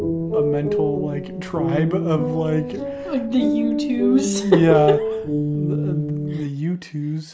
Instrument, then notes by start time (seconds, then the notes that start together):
tuba
0.00 E3
0.30 A3
0.64 G#3
0.93 F#3
1.56 E3
2.16 B3
2.77 C#4
3.38 D4
3.97 G3
4.66 A3
5.24 D3